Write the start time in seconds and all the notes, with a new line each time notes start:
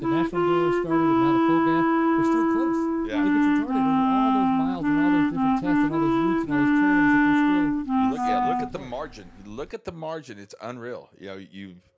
0.00 E4
0.32 F4
0.86 E4
3.10 D4
3.66 C4
4.79 D4
5.32 C4
5.62 D4
5.89 E4
6.46 D4
7.85 C4
8.13 B3